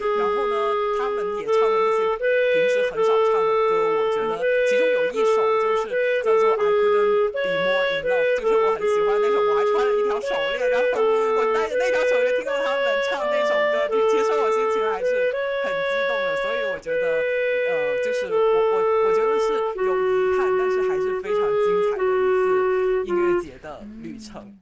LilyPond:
\new Staff \with { instrumentName = "clarinet" } { \time 4/4 \tempo 4 = 82 gis'2 a'4 b'4 | a'2 b'4 a'4 | b'8 a'8 gis'4 cis''4 b'8 a'8 | gis'2 cis''8 b'8 a'4 |
b'4 cis''4 d''4 a'4~ | a'8 b'8 cis''2 b'4~ | b'4 a'2 fis'4~ | fis'4 gis'4 fis'4. f'8 | }